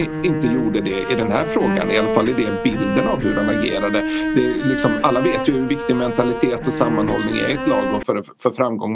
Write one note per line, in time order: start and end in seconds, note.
0.00 0.90 D#3
0.90 1.35 A#3
1.41 1.60 A3
1.60 1.80 G3
1.80 2.26 A3
2.28 2.74 A#3
2.74 3.20 C4
3.22 3.67 D4
3.67 4.58 D#4
4.58 5.02 D4
5.02 5.48 C4
5.48 6.61 A#3
6.61 7.07 D#3
7.11 7.31 D#4
7.31 7.53 D4
7.54 8.00 C4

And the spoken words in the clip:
inte gjorde det i den här frågan. I alla fall är det bilden av hur han agerade. Det är liksom, alla vet ju hur viktig mentalitet och sammanhållning är i ett lag och för, för framgång.